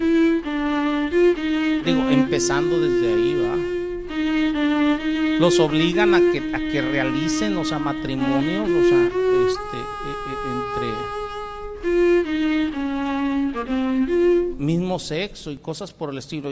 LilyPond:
\new Staff \with { instrumentName = "viola" } { \time 4/4 \tempo 4 = 132 e'4 d'4. f'8 dis'4 | c'4 f'2.~ | f'4 dis'4 d'4 dis'4 | f'8 dis'8 f'4 dis'2~ |
dis'2 cis'8 dis'8 f'4 | fis'4 gis'2.~ | gis'2 f'4 dis'4 | cis'4.~ cis'16 ais16 c'4 f'4 | }